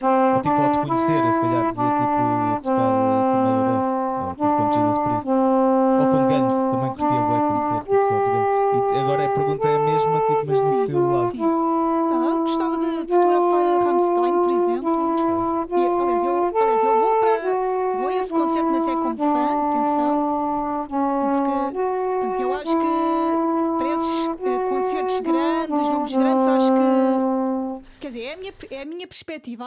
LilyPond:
\new Staff \with { instrumentName = "saxophone" } { \time 4/4 \tempo 4 = 69 c'8 d'8 e'4 d'4 c'4~ | c'4 d'4 c'2 | d'4 g'2 a'4 | g'8 f'8 e'2 f'4~ |
f'4 e'4 f'4 a'4 | fis'4 e'4 d'2 | cis'4 fis'4 e'2 | fis'4 e'8 d'8 c'2 | }